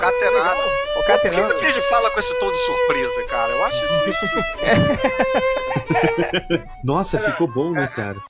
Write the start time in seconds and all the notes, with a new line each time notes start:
0.00 B4
0.43 C#5
0.85 D5
1.32 C#5
2.18 B4
3.28 C#5
3.69 D5
4.11 E5
4.58 D5
4.97 C5
5.86 A#4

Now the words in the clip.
Legal. Pô, por que, o fala com esse tom de surpresa, cara? Eu acho isso meio esquisito. Nossa, ficou bom, né, cara?